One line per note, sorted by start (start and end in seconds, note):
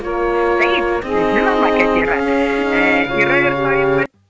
0.00 1.02 A#3
0.00 1.02 F4
0.00 1.04 A#4
0.00 1.02 C#5
1.02 2.04 C4
1.02 2.04 D#4
1.02 3.07 G#4
1.02 2.04 D#5
2.04 2.55 C#4
2.04 3.05 C#4
2.04 4.06 F5
2.55 3.06 D#4
3.05 4.06 C#3
3.05 3.54 F4
3.05 4.06 C#5
3.54 4.05 G4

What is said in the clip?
Taip, žinoma, kad yra. E, yra ir to ypač